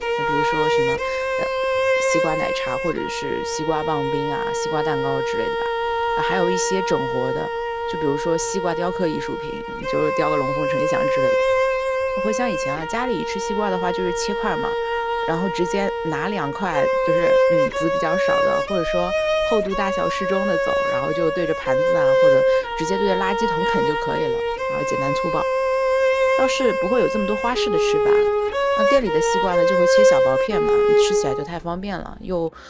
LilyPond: \new Staff \with { instrumentName = "violin" } { \time 4/4 \tempo 4 = 61 ais'4 c''2 ais'4~ | ais'1~ | ais'2 c''2~ | c''4 ais'2.~ |
ais'4 c''4 cis''4 dis''4 | cis''2 c''4 ais'4~ | ais'4 c''2. | gis'4 cis''8 ais'8 c''4 gis'4 | }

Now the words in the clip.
那比如说什么呃西瓜奶茶，或者是西瓜棒冰啊、西瓜蛋糕之类的吧。还有一些整活的，就比如说西瓜雕刻艺术品，就是雕个龙凤呈祥之类的。回想以前啊，家里吃西瓜的话就是切块嘛，然后直接拿两块，就是嗯籽比较少的，或者说厚度大小适中的走，然后就对着盘子啊，或者直接对着垃圾桶啃就可以了，然后简单粗暴，倒是不会有这么多花式的吃法。那店里的西瓜呢，就会切小薄片嘛，吃起来就太方便了，又